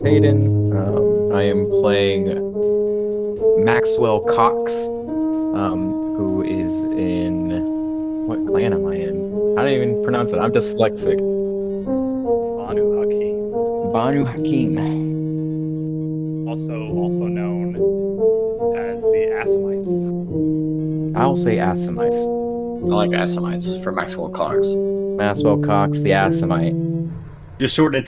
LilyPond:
\new Staff \with { instrumentName = "tuba" } { \time 4/4 \tempo 4 = 71 gis,4 gis4 g4 gis4 | a4 ais4 dis'2~ | dis'2 g4 gis4~ | gis4 g4 c'8 ais8 gis4 |
ais4 dis2. | f4 g8 a8 ais8 a8 g8 f8 | dis4 f4 ais4 f4 | fis4 g4 d4 e4 | }